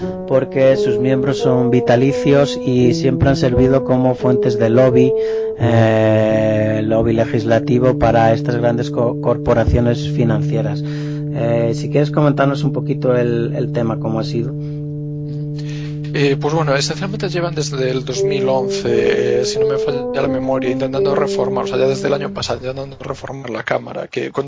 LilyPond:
\new Staff \with { instrumentName = "tuba" } { \time 4/4 \tempo 4 = 86 fis4 gis4 ais4 b4 | e4 b4 gis4 a4 | a,4 d2.~ | d1~ |
d1~ | d1~ | d2 g4 gis4 | a8 b8 c'4 g2 | }